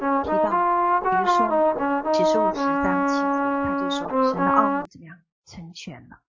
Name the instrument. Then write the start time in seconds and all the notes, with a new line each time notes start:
trombone
0.00 C#4
0.27 D#4
0.50 F4
1.04 F#4
1.25 F4
1.49 D#4
1.78 C#4
2.03 D#4
2.55 C#4
4.09 C4
4.37 C#4